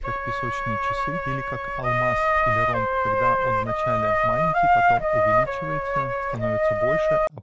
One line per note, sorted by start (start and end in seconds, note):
0.02 1.83 C#5
1.83 2.73 D#5
2.73 3.64 C5
3.65 4.53 D#5
4.53 4.99 F5
5.00 5.45 D#5
5.45 6.36 C#5
6.38 7.27 D#5